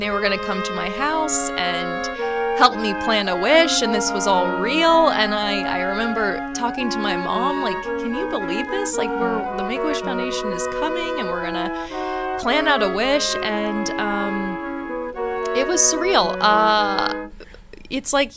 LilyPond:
<<
  \new Staff \with { instrumentName = "flute" } { \time 4/4 \tempo 4 = 111 dis''2 f''2 | g''4 gis''4 f''2 | dis''2 f''2 | fis''8 gis''4 ais''4 gis''4.~ |
gis''8 fis''4. e''8 dis''4.~ | dis''4 gis''4 fis''4 e''4 | dis''4 cis''2. | fis''8 e''8 dis''4 cis''4 b'4 | }
  \new Staff \with { instrumentName = "oboe" } { \time 4/4 c''2 cis''2~ | cis''4 c''4 gis'4 ais'4~ | ais'4 gis'2.~ | gis'8 cis''2. gis'8~ |
gis'8 ais'4 b'8 cis''8 ais'8 b'4~ | b'2 c''4 cis''4 | c''4 gis'2. | cis''4. b'4 ais'8 gis'4 | }
  \new Staff \with { instrumentName = "clarinet" } { \time 4/4 gis'1 | ais'4 dis'4 cis'2~ | cis'4 c'4 cis'2~ | cis'8 f'4 fis'4 cis'8 dis'8 e'8 |
dis'8 cis'4 fis'2~ fis'8~ | fis'4 e'4 fis'4 gis'4~ | gis'8 fis'8 e'2. | fis'2~ fis'8 e'8 dis'4 | }
  \new Staff \with { instrumentName = "bassoon" } { \time 4/4 gis2 cis'4 c'4 | ais4 gis4 cis'8 c'8 ais8 gis8 | fis4 gis4 cis2~ | cis8 cis'4 fis8 gis8 ais8 b8 cis'8 |
b8 ais8 fis8 gis8 ais8 fis8 b4~ | b4 e'4 dis'4 cis'4 | gis4 cis2 cis'8 b8 | ais4 b4 fis4 gis4 | }
>>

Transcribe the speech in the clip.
they were going to come to my house and help me plan a wish, and this was all real. And I, I remember talking to my mom, like, can you believe this? Like, we're the Make a Wish Foundation is coming, and we're going to plan out a wish. And um, it was surreal. Uh, it's like